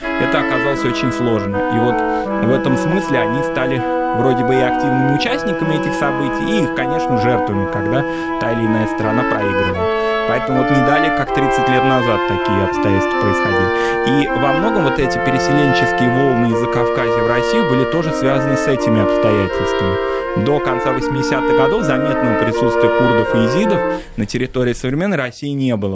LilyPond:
<<
  \new Staff \with { instrumentName = "flute" } { \time 4/4 \tempo 4 = 80 e''2 fis''4 gis''4~ | gis''4 fis''2 gis''4~ | gis''4 fis''4 gis''2~ | gis''4 e''4 f''4 g''4 |
a''2 g''2 | f''2 d''2 | dis''4 d''4 c''2 | ais'4 dis''4 d''4 c''4 | }
  \new Staff \with { instrumentName = "oboe" } { \time 4/4 gis'8 a'8 b'2.~ | b'1~ | b'1 | a'8 b'8 cis''4 d''4 c''4~ |
c''4 d''2 c''8 ais'8 | a'2 ais'2~ | ais'8 a'8 ais'2~ ais'8 a'8 | ais'4. a'8 ais'4. a'8 | }
  \new Staff \with { instrumentName = "clarinet" } { \time 4/4 e'2 dis'4 e'4~ | e'2 dis'4 e'4~ | e'4. dis'8 e'2~ | e'4 a'2 g'4 |
f'2. e'4 | f'1 | dis'4 f'4 g'4 f'8. dis'16 | d'4 dis'4 f'4 fis'8 f'16 dis'16 | }
  \new Staff \with { instrumentName = "bassoon" } { \time 4/4 cis'4 gis4 b8 a8 g8 fis8 | e4 b4 b,4 e8 fis8 | gis8 e8 b4 e4 e'8 dis'8 | cis'8 b8 a4 d'4 e'4 |
f'8 e'8 d'8 c'8 ais4 c'4 | f2 ais2 | c'4 d'4 e'4 f'4 | ais4 c'4 ais4 dis8 f8 | }
>>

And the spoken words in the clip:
Это оказалось очень сложно. И вот в этом смысле они стали вроде бы и активными участниками этих событий, и их, конечно, жертвами, когда та или иная страна проигрывала. Поэтому вот не далее, как 30 лет назад такие обстоятельства происходили. И во многом вот эти переселенческие волны из-за Кавказа в Россию были тоже связаны с этими обстоятельствами. До конца 80-х годов заметного присутствия курдов и езидов на территории современной России не было.